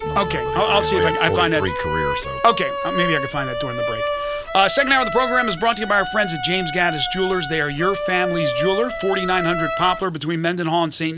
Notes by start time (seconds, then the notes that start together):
0.00 A4
1.66 B4
2.23 C#5
3.31 D5
4.46 E5
5.56 F#5
7.79 D5
8.88 E5